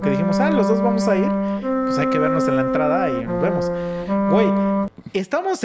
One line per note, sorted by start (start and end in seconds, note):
0.00 1.61 G3
1.61 3.23 C4
3.26 4.07 F3
4.07 4.88 G3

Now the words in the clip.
que dijimos, ah, los dos vamos a ir. Pues hay que vernos en la entrada y nos vemos. Güey, estamos